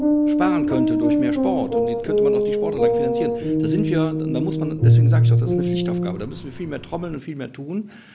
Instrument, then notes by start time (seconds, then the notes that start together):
tuba
0.00 D4
0.69 D#4
1.01 D4
1.35 C4
1.71 A#3
2.06 G#3
2.77 A#3
3.41 D#3
4.81 A#2
5.45 F3